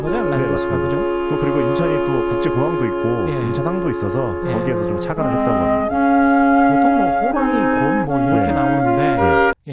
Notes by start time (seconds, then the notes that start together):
0.00 C#3 F4 G#4 C#5
4.41 F3
5.16 G#3 C4 D#5
5.88 C#4 F5
7.31 C4 D#4 G#5
8.06 C#4 F5
8.44 D#4
8.82 F4
9.16 G4 A#4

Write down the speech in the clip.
거잖아요, 랜더스가 맞습니다. 그죠? 또 그리고 인천이 또 국제 공항도 있고 예. 인천항도 있어서 예. 거기에서 좀 착안을 했다고 합니다. 보통 뭐 호랑이, 곰뭐 이렇게 네. 나오는데 예.